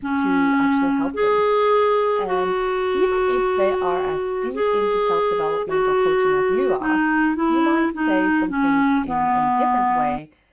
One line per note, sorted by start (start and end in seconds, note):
0.02 1.13 C#4
1.13 2.26 G#4
2.26 4.52 F#4
4.53 5.67 G#4
5.67 6.79 F#4
6.79 7.35 D#4
7.35 7.92 E4
7.92 8.49 D#4
8.49 9.05 C#4
9.06 10.18 B3